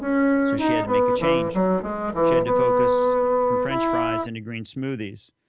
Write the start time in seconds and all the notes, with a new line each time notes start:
0.00 C#4
0.58 D#4
0.87 B3
1.20 E3
1.54 F#3
1.82 G#3
2.14 E3
2.45 B3
3.69 E4